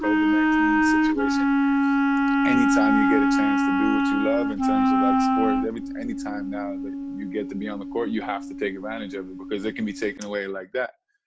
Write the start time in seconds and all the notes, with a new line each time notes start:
0.00 D#4
1.14 C#4
4.57 C4
5.67 C#4